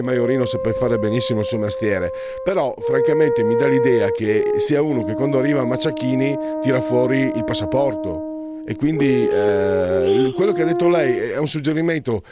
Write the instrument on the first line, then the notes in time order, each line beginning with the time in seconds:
horn
0.00 C5
2.80 A#4
4.23 G#4
4.70 D#4
8.92 G#4
9.87 G4
10.32 F4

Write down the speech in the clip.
Maiorino sappia fare benissimo il suo mestiere, però francamente mi dà l'idea che sia uno che quando arriva a Macciachini tira fuori il passaporto. E quindi eh, quello che ha detto lei è un suggerimento